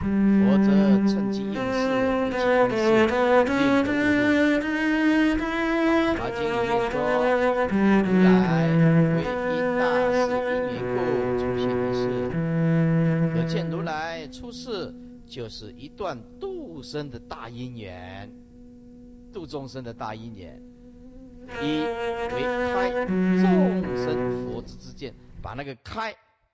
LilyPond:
\new Staff \with { instrumentName = "cello" } { \time 4/4 \tempo 4 = 78 g2 c'4 b8 a8 | b8 cis'8 d'4 dis'4 e'4 | ais4 b4 g8 fis8 e4 | b2 b,2 |
e2 b2~ | b1~ | b1 | ais4 b4 fis4 b,4 | }